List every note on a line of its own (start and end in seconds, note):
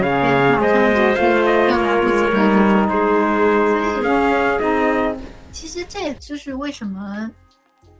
0.00 0.57 C#3
0.00 0.90 G#4
0.00 0.57 C#5
0.00 0.59 F5
0.58 1.15 G#3
0.58 1.74 C5
0.58 1.15 D#5
0.91 1.15 F#4
1.15 1.74 A3
1.15 2.30 F4
1.15 1.44 F5
1.46 1.71 D#5
1.71 2.02 A#3
1.71 2.89 A#4
1.71 2.85 C#5
2.03 2.31 G#3
2.32 2.88 G3
2.32 4.02 D#4
2.88 4.02 G#3
2.88 5.17 G#4
2.88 4.03 C5
4.02 4.59 C#4
4.02 4.59 F5
4.59 5.18 C4
4.59 5.17 D#4
4.59 5.16 D#5